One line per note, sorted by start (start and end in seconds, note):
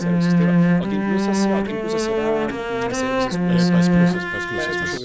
0.00 0.82 F3
0.82 1.65 G3
1.66 2.49 A3
2.50 2.91 A#3
2.91 3.31 C4
3.31 4.14 F3
4.14 4.97 F4